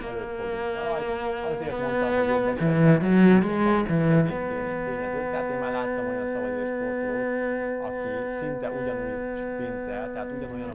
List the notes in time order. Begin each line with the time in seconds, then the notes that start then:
0.00 A#3
1.70 B3
2.60 E3
3.01 F#3
3.42 G#3
3.88 E3
4.29 B3